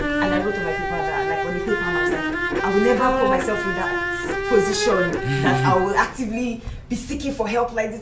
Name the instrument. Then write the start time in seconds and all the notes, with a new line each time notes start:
cello
0.00 D4
0.41 G4
1.68 F4
2.14 D#4
2.33 F4
2.58 G4
2.97 C4
3.42 F4
4.31 G4
4.73 G#4
4.91 F4
5.17 G4